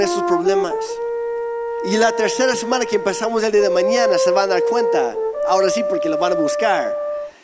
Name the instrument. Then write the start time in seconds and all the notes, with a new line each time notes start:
horn
0.01 F4
0.43 G4
0.69 A4
0.86 A#4
3.56 C5
4.44 A#4
5.13 A4
5.33 D5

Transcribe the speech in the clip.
esos problemas. Y la tercera semana que empezamos el día de mañana se van a dar cuenta, ahora sí porque lo van a buscar.